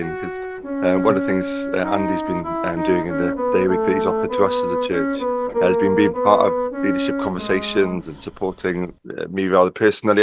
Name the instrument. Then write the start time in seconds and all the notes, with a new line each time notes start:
bassoon
0.00 F#4
0.62 C#4
1.82 D#4
2.43 E4
2.74 D#4
3.08 C#4
3.35 B3
3.67 A3
4.27 B3
4.90 C#4
5.18 B3
5.53 A#3
6.12 B3
6.70 C#4
7.37 G#3